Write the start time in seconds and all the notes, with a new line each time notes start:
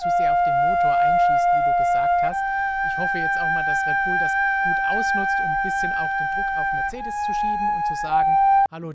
0.00 F5
2.29 G5
6.93 G#5
8.09 G5